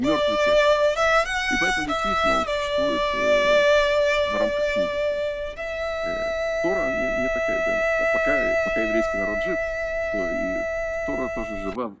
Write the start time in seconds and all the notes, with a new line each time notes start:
0.03 D5
0.96 E5
1.25 F#5
1.88 E5
2.47 D5
5.56 E5